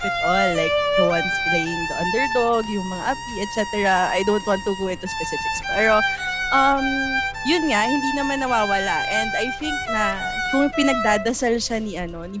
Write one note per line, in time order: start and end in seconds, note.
0.00 0.54 F5
0.54 1.09 D5
1.09 1.65 G5
1.65 2.50 A5
2.53 5.05 A#5
5.05 5.62 A5
5.63 6.17 G5
6.17 6.74 F#5
6.76 7.33 G5
7.34 8.46 A5
8.46 9.59 G5
9.62 9.86 F#5
9.86 10.15 E5
10.16 10.72 F#5
10.72 11.29 E5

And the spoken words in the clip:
it all like the ones playing the underdog yung mga api etc I don't want to go into specifics. Pero um yun nga hindi naman nawawala. And I think na kung pinagdadasal siya ni ano ni